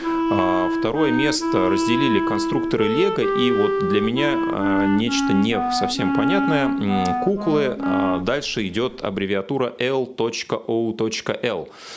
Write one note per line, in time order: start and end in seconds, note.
0.00 0.91 E4
0.91 1.37 D#4
1.37 2.74 E4
2.74 3.19 A4
3.19 4.10 G4
4.13 4.56 E4
4.56 5.02 D4
5.03 5.48 C#4
5.48 5.94 B3
5.94 6.85 C#4
6.85 7.30 B3
7.33 7.76 G#3
7.76 8.22 C#4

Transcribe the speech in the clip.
второе место разделили конструкторы Лего, и вот для меня а, нечто не совсем понятное. Куклы, а, дальше идет аббревиатура L.O.L.